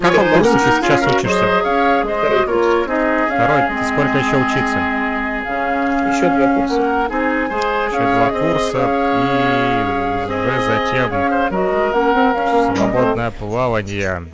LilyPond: <<
  \new Staff \with { instrumentName = "flute" } { \time 4/4 \tempo 4 = 146 gis''4 fis''4 f''4 dis''4 | f''4 dis''4 cis''4 dis''4 | f''4 dis''2.~ | dis''4~ dis''16 f''2~ f''8.~ |
f''16 fis''4 gis''2 f''8.~ | f''16 dis''4 f''2~ f''8.~ | f''4 gis''2 f''4 | dis''4 fis''4 f''4 dis''4 | }
  \new Staff \with { instrumentName = "oboe" } { \time 4/4 cis''8 c''8 ais'4 gis'8 ais'8 c''4 | cis''4 c''4 ais'4 gis'4~ | gis'1~ | gis'1~ |
gis'16 ais'4 gis'4 c''4 cis''8.~ | cis''16 dis''4 cis''2~ cis''8.~ | cis''4 dis''2 cis''8 c''8 | ais'2.~ ais'8 c''8 | }
  \new Staff \with { instrumentName = "clarinet" } { \time 4/4 f'8 dis'8 cis'8 dis'8 f'8 fis'8 gis'4~ | gis'4. fis'8 f'4 dis'4 | cis'4 c'2.~ | c'4~ c'16 cis'2~ cis'8.~ |
cis'4~ cis'16 dis'4 gis'4.~ gis'16~ | gis'1~ | gis'1 | fis'4 cis'8 c'8 cis'4. c'8 | }
  \new Staff \with { instrumentName = "bassoon" } { \time 4/4 f4 ais4 cis'4 fis4 | cis'4 gis4 ais4 c'4 | cis'4 gis2.~ | gis4~ gis16 cis2 cis'8.~ |
cis'16 ais4 c'4 gis4 cis'8.~ | cis'16 c'4 cis'2~ cis'8.~ | cis'4 c'2 cis'4 | fis8 gis8 ais8 c'8 cis'8 ais8 g8 a8 | }
>>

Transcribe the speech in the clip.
каком курсе ты получится. сейчас учишься? Второй курс. Второй, ты сколько еще учиться? Еще два курса. Еще два курса и уже затем свободное плавание.